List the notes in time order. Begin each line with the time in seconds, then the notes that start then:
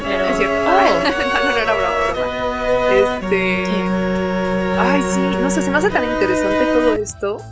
0.00 C#4 G#4 C#5 E5
1.08 A#3 F#4 F#5
1.64 E5
2.12 B3 B4 D#5
3.20 F#3 A#4 C#5
5.89 D#4 B4 D#5